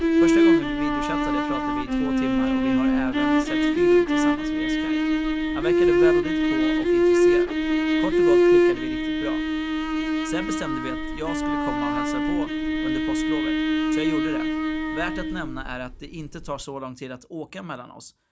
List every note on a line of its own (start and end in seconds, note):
0.00 0.61 E4
0.61 1.86 D4
1.86 3.11 C4
3.13 3.44 D4
3.46 3.75 D#4
3.75 4.06 F4
4.07 4.37 D4
4.37 5.61 D#4
5.61 6.23 F4
6.23 6.83 D#4
6.83 7.46 F4
7.49 8.11 D#4
8.11 8.74 F4
8.74 11.24 D#4
11.26 12.46 D4
12.46 15.59 D#4